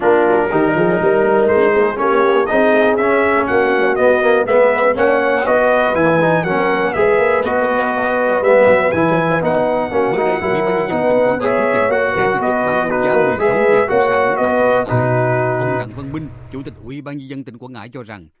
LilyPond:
<<
  \new Staff \with { instrumentName = "trumpet" } { \time 4/4 \tempo 4 = 121 ais'2. c''4 | cis''4 dis''4 e''4 fis''4 | dis''4 e''4 fis''4 dis''4 | gis''4 fis''4 e''4 dis''4~ |
dis''4 e''4 gis''4 fis''4~ | fis''2. e''4 | fis''4 dis''4 b'4 e''4 | fis''4 dis''4 b'2 | }
  \new Staff \with { instrumentName = "horn" } { \time 4/4 f'4 g'8 gis'8 ais'4. gis'8 | g'4 gis'2 fis'4~ | fis'4 b'4 cis''4 b'4~ | b'4 ais'4 b'2~ |
b'1 | fis'4 ais'4 b'4 cis''4~ | cis''8 ais'8 b'4 fis'4 b'4 | cis''4 b'4 fis'2 | }
  \new Staff \with { instrumentName = "trombone" } { \time 4/4 d'4 dis'2. | cis'4 dis'4 cis'2 | b8 ais8 b4 cis'4 fis'4 | e'8 dis'8 cis'4 gis'4 fis'4~ |
fis'4 b4 e'4 dis'4 | cis'8 dis'8 e'4 dis'4 gis'4 | fis'2 dis'4 gis'4 | fis'2 dis'2 | }
  \new Staff \with { instrumentName = "tuba" } { \time 4/4 ais4 dis8 f8 g4 gis4 | ais4 c'4 cis'4 ais4 | b4 gis4 ais4 b4 | e4 fis4 gis8 ais8 b4~ |
b4 g8 fis8 e4 b4 | ais4 fis4 b2 | ais8 fis8 b4. ais8 gis4 | ais4 b4 b,2 | }
>>